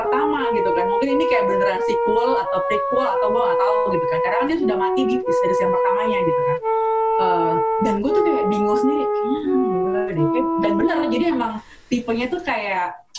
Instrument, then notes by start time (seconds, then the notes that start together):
saxophone
0.00 G#4
0.37 A#4
1.05 B4
1.72 A#4
2.42 C#5
3.10 B4
4.55 F#4
5.23 B4
6.59 A4
8.04 G#4
9.42 F#4
10.09 E4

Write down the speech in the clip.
pertama gitu kan. Mungkin ini kayak beneran sequel atau prequel atau gue nggak tahu gitu kan. Karena kan dia sudah mati di, di series yang pertamanya gitu kan Eh, dan gue tuh kayak bingung sendiri kayaknya enggak deh. Dan bener jadi emang tipenya tuh kayak